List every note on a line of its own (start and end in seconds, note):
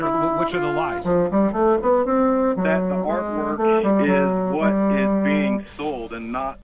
0.00 0.51 E4
0.51 1.01 F4
1.04 1.29 F3
1.30 1.52 G3
1.52 1.77 A3
1.81 2.05 B3
2.05 2.55 C4
2.55 3.06 F#3
3.06 3.56 G#3
3.56 3.82 A3
3.82 4.06 G3
4.06 4.57 F#3
4.60 5.62 G3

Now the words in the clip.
are which are the lies? that the artwork is what is being sold and not